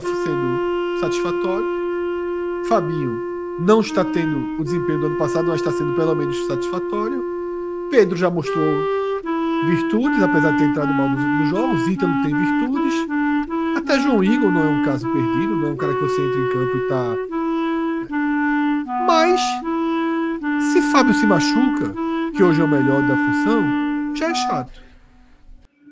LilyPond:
\new Staff \with { instrumentName = "clarinet" } { \time 4/4 \tempo 4 = 78 f'1~ | f'4 dis'4 f'2~ | f'2. g'4 | e'4 d'4 cis'8 d'8 e'8 cis'8 |
d'8 e'8 d'8 e'8 cis'8 d'4 e'8~ | e'8 fis'2 e'4 d'8~ | d'8 b4 e'4 d'4.~ | d'8 e'8 d'2~ d'8 b8 | }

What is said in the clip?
sendo satisfatório. Fabinho não está tendo o desempenho do ano passado, mas está sendo pelo menos satisfatório. Pedro já mostrou virtudes, apesar de ter entrado mal nos últimos jogos. Ítalo tem virtudes. Até João Igor não é um caso perdido, não é um cara que você entra em campo e está. Né? Mas, se Fábio se machuca, que hoje é o melhor da função, já é chato.